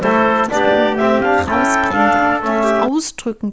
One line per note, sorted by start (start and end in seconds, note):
0.00 0.50 A3
0.00 0.49 E4
0.00 0.50 A4
0.00 0.48 C5
0.50 0.99 B3
0.50 0.98 D4
0.50 1.46 G4
0.50 0.97 D5
0.97 1.22 C4
0.97 1.47 C4
0.97 1.20 E5
1.20 1.46 D4
1.20 1.44 F5
1.46 1.95 C#4
1.46 1.93 E4
1.46 2.63 A4
1.46 1.92 G5
1.92 2.41 D4
1.92 2.42 D4
1.92 2.39 F5
2.42 2.88 A3
2.42 2.88 C#4
2.42 2.88 E5
2.63 2.87 G4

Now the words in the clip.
darf, die ich irgendwie rausbringen darf, die ich ausdrücken